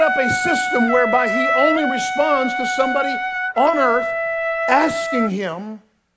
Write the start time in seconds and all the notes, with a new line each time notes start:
0.00 F#5
0.88 E5
1.76 F#5
3.55 E5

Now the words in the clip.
up a system whereby he only responds to somebody on earth asking him